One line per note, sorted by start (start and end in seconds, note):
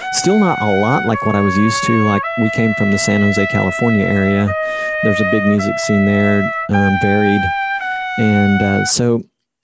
0.00 1.11 F#5
1.12 2.23 C#5
2.23 4.45 E5
4.46 5.57 D#5
5.58 6.69 E5
6.72 7.80 G5
7.80 8.91 F#5